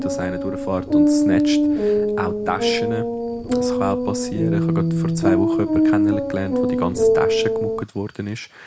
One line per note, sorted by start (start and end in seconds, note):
0.00 0.87 C#4
0.89 1.76 D4
1.76 2.58 G#3
2.58 3.45 A#3
3.48 4.34 B3
4.34 5.21 E3
5.22 5.65 E4
5.65 6.08 D#4
6.08 6.50 C#4
6.50 6.94 B3
6.96 7.82 A3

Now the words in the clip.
dass einer durchfährt und snatcht. Auch Taschen das kann auch passieren. Ich habe gerade vor zwei Wochen jemanden kennengelernt, wo die ganze Tasche gemuckert worden ist.